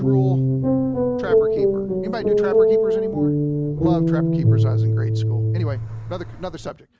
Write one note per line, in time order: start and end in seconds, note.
0.00 0.62 C3
0.62 0.94 C4
0.94 1.26 B3
1.28 1.56 A3
1.56 1.87 G3
1.87 2.19 F#3
2.23 2.50 G#3
2.50 3.13 A3
3.13 3.76 D3
3.80 4.42 E3
4.42 5.69 A2